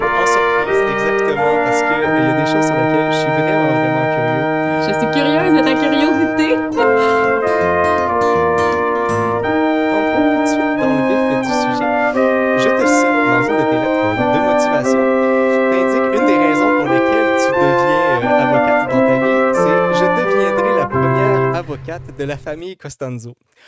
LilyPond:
<<
  \new Staff \with { instrumentName = "trumpet" } { \time 4/4 \tempo 4 = 89 d''4 dis''4 f''4 g''4~ | g''1~ | g''2 f''4 dis''4 | d''2 g''2 |
gis''4 g''8 f''8 dis''4 f''4 | g''2 e''2 | f''4 g''4 a''4 g''8 f''8 | e''4 d''2 c''4 | }
  \new Staff \with { instrumentName = "horn" } { \time 4/4 ais'1~ | ais'1~ | ais'2 c''2 | ais'1 |
c''4 d''4 c''4. ais'8~ | ais'8 c''8 d''4 c''2~ | c''8 b'8 c''2 d''4 | c''2 b'4 g'4 | }
  \new Staff \with { instrumentName = "trombone" } { \time 4/4 f'4 g'4 d'4 dis'4~ | dis'1~ | dis'2 c'4 f'4~ | f'2 dis'2~ |
dis'4 d'4 g'4 f'4 | dis'4 d'4 g'2 | f'4 g'4 f'4 d'4 | e'8 g'8 a'8 d'8 g'8 f'8 e'4 | }
  \new Staff \with { instrumentName = "tuba" } { \time 4/4 ais4 g4 ais4 dis4~ | dis1 | dis'2 a2 | ais2 dis'4 d'4 |
c'4 b4 c'4 d'4 | dis'4 b4 c'2 | d'4 e'4 f'4 b4 | c'4 f4 g4 c4 | }
>>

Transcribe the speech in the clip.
En surprise, exactement, parce qu'il il y a des choses sur lesquelles je suis vraiment, vraiment curieux. Je suis curieuse de ta curiosité. Rentrons tout de suite dans le vif du sujet. Je te cite dans une de tes lettres de motivation. Tu indiques une des raisons pour lesquelles tu deviens euh, avocate dans ta vie, c'est Je deviendrai la première avocate de la famille Costanzo.